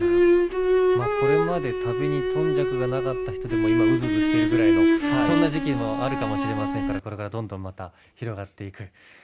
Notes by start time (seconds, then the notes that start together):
0.00 F4
0.52 F#4
1.00 G#4
1.49 F#4
3.50 E4
4.02 D#4
4.50 E4
5.00 D4
5.52 C#4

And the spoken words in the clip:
なるほど。まあこれまで旅に頓着がなかった人でも今うずうずしてるぐらいの、はいそんな時期もあるかもしれませんからこれからどんどんまた広がっていくん